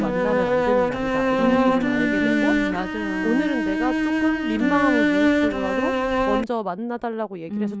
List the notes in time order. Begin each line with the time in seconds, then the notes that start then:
0.00 B3
0.92 C4
1.81 D4
2.75 D#4
4.59 D4
5.51 C4